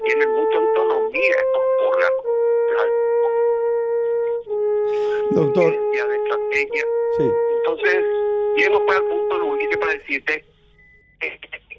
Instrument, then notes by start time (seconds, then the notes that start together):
horn
0.00 A4
1.14 C5
2.24 A#4
4.46 G#4
6.70 A#4
7.79 G#4